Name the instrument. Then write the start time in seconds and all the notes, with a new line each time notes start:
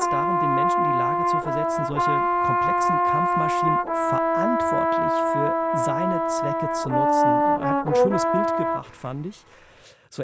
trombone
0.00 F4
1.44 E4
1.96 F4
3.86 E4
6.89 D4
7.60 C#4
7.89 B3
8.10 E4